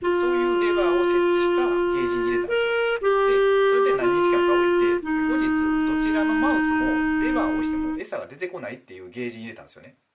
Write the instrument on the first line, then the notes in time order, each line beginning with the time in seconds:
clarinet
0.02 F4
2.48 A#4
3.01 G4
4.00 F4
5.02 D#4